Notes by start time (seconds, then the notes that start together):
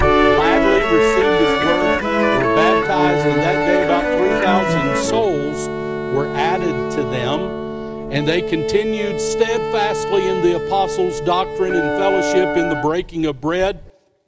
0.00 D4 F#4 A4 D5
0.39 C#4 E4 E5
0.60 B4
0.80 A3 A4 C#5
1.20 D4 D5 F#5
1.41 C#4
1.62 B3 D4
1.79 A3 C#5
2.00 G#3 E4 B4 E5
2.22 D5
2.42 A3 A4 C#5
2.82 D3 D4 F#5
3.62 D4
3.85 C#4
4.03 B3 B4
4.22 A3
4.43 G3 E5
4.63 E3 C#4
4.75 B3
4.83 A3 C#4
5.04 A2 A4 D5
5.12 G4
5.21 D3 A3 F#4
8.17 A4
11.67 D4 F#5